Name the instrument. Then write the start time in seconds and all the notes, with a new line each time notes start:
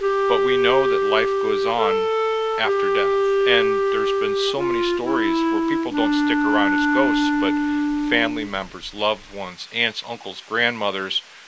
clarinet
0.00 G4
1.75 A4
2.64 G4
4.57 F4
5.02 E4
5.89 D4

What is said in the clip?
But we know that life goes on after death. And there's been so many stories where people don't stick around as ghosts, but family members, loved ones, aunts, uncles, grandmothers